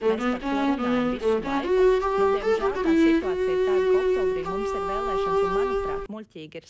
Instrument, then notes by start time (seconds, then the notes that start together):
viola
0.01 A3
0.18 B3
0.41 C#4
0.78 B3
1.21 A3
1.43 C#4
1.63 F#4
2.01 G4
2.41 A4
2.61 G4
2.75 F#4
2.84 E4
3.21 F#4
4.44 G4